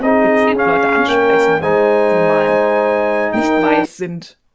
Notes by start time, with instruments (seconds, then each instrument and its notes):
0.00 tuba C4, trombone D#4, horn G#4, trumpet D#5
0.53 tuba C#4, trombone C#4, trumpet F5
1.07 tuba A#3, horn A#4, trumpet G5
1.60 tuba G#3, trombone D#4, horn C5, trumpet G#5
3.32 tuba D#4, horn A#4, trumpet G5
3.62 trombone D4